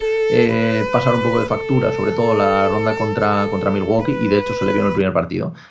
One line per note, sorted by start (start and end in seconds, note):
0.00 0.48 A4
0.48 1.48 B4
1.48 3.98 A4
4.00 5.00 B4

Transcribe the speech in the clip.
eh, pasar un poco de factura, sobre todo la ronda contra, contra Milwaukee, y de hecho se le vio en el primer partido.